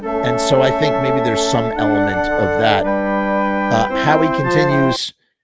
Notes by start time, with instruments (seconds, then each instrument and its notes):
0.00 bassoon A3, horn C#4, flute A4, clarinet E5
1.70 horn D4, clarinet F#5
1.76 bassoon D4
2.26 bassoon D3
2.83 bassoon G3, flute B4, clarinet G5
3.87 bassoon C4, horn E4, flute C5
4.42 bassoon F3, horn F4, clarinet A5
4.68 horn E4, clarinet G5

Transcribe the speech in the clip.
and so I think maybe there's some element of that uh, Howie continues,